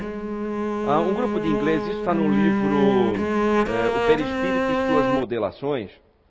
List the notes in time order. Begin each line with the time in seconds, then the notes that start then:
0.00 G#3
2.09 G3
3.17 G#3
3.66 A#3
4.19 C4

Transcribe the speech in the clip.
Uh, um grupo de ingleses, isso está no livro é, O Perispírito e Suas Modelações,